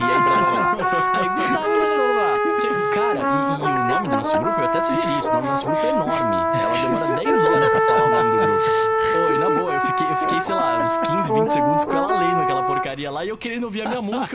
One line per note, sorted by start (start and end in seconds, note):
0.00 0.78 F4
0.81 1.62 F#4
1.62 3.19 G#4
3.19 3.59 C#4
3.64 4.04 F#4
4.04 4.23 C#4
4.23 4.43 D#4
4.43 5.23 E4
5.24 5.42 D#4
5.42 5.62 C#4
5.66 6.06 D#4
6.06 7.24 E4
7.24 9.66 A4
9.66 10.46 F#4
10.48 11.27 E4
11.27 11.46 A3
11.46 11.86 D4
11.89 12.08 C#4
12.08 12.89 F#4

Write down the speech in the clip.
E aí, blá blá blá. Aí, Gustavo, blá blá blá. Cara, e, e, o nome do nosso grupo, eu até sugeri isso. O nome do nosso grupo é enorme. Ela demora 10 horas pra falar o nome do grupo. Oi, na boa, eu fiquei, eu fiquei, sei lá, uns 15, 20 segundos com ela lendo aquela porcaria lá e eu querendo ouvir a minha música.